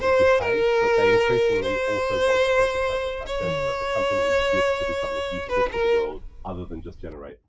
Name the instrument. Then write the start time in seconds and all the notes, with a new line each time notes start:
violin
0.00 C5
0.41 A#4
1.62 C5
3.26 C#5
5.48 B4
5.71 A#4